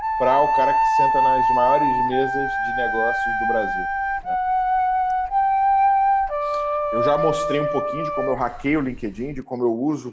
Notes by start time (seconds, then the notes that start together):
0.00 A5
2.10 G5
4.23 F#5
5.28 G5
6.29 D5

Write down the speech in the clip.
para o cara que senta nas maiores mesas de negócios do Brasil? Eu já mostrei um pouquinho de como eu hackeio o LinkedIn, de como eu uso